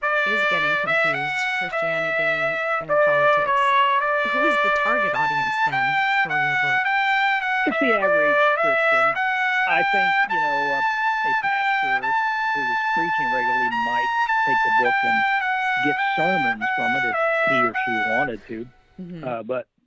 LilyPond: \new Staff \with { instrumentName = "trumpet" } { \time 4/4 \tempo 4 = 105 d''4. e''8 fis''4 e''4~ | e''4 d''4 cis''4 d''4~ | d''4 a''4 g''4 fis''4 | g''4 fis''8 e''8 d''4 e''4 |
fis''4 g''4 a''2 | g''4 a''2. | ais''4 a''4 g''4 fis''4 | g''4 fis''4 e''4 fis''4 | }